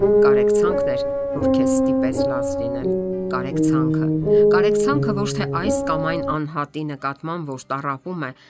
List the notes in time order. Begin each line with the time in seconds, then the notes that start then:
0.00 G#3
0.69 C#4
1.40 C4
2.15 C#4
2.82 F#3
3.51 D#3
4.24 G#3
4.92 C#3
5.64 C#4